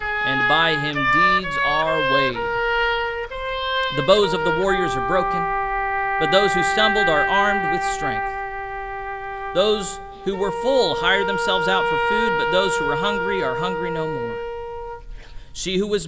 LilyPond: \new Staff \with { instrumentName = "oboe" } { \time 4/4 \tempo 4 = 128 gis'2 d''4 cis''4 | c''4 ais'2 c''4~ | c''4 ais'4 g'2~ | g'1~ |
g'1~ | g'2 ais'2~ | ais'1~ | ais'1 | }